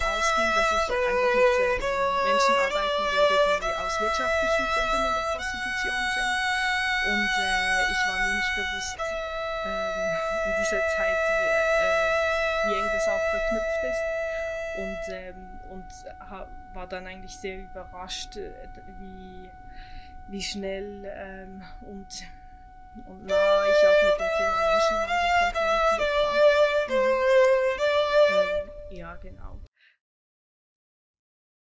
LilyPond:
\new Staff \with { instrumentName = "violin" } { \time 4/4 \tempo 4 = 67 e''4 b'4 cis''4 d''4 | e''2 fis''2~ | fis''2 e''2~ | e''1~ |
e''4 fis''2.~ | fis''1~ | fis''2 d''4 e''4 | f''8 e''8 d''4 c''4 d''4 | }